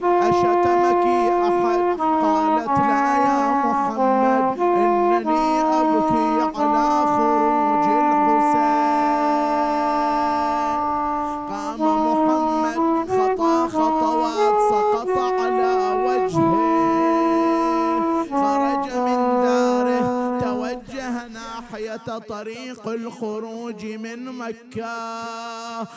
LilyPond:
\new Staff \with { instrumentName = "saxophone" } { \time 4/4 \tempo 4 = 92 f'2. dis'4 | cis'2 c'4 f'4 | dis'2 d'2~ | d'1~ |
d'2 dis'4. e'8 | fis'8 e'8 dis'4 gis'4 fis'4~ | fis'4 e'2. | cis'4 b2. | }